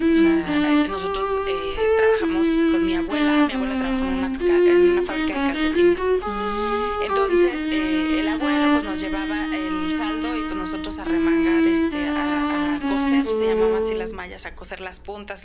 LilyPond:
\new Staff \with { instrumentName = "viola" } { \time 4/4 \tempo 4 = 136 e'4 d'4 g'2 | a'4 e'2 d'4 | c'2 f'4. dis'8 | cis'8 dis'8 f'8 fis'8 gis'2 |
g'8 f'8 dis'2 d'4 | dis'1~ | dis'4 e'2 d'4~ | d'4 cis'4 a2 | }